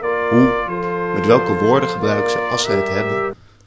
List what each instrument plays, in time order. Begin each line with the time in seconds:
0.00 tuba A#3, trombone F4, horn A#4, trumpet D5
0.66 tuba F3, horn A4, trumpet C5
1.99 tuba A#3, horn A#4, trumpet D5
2.64 tuba G3, trombone G4, trumpet E5